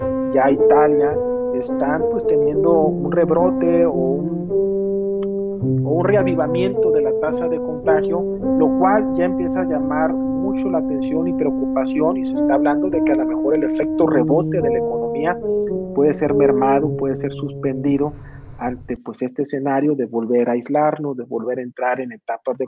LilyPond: \new Staff \with { instrumentName = "tuba" } { \time 4/4 \tempo 4 = 107 c'4 a4 b4 c'8 ais8 | a8 g8 f4 c'4 f4 | g2 c4 c'8 b8 | a4 b4 g4 c'4~ |
c'1~ | c'2 d'4 dis'4~ | dis'4 dis4 ais4. gis8 | fis4 gis4 cis2 | }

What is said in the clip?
Ya Italia, están pues teniendo un rebrote o un o un reavivamiento de la tasa de contagio, lo cual ya empieza a llamar mucho la atención y preocupación y se está hablando de que a lo mejor el efecto rebote de la economía puede ser mermado, puede ser suspendido ante pues este escenario de volver a aislarnos, de volver a entrar en etapas de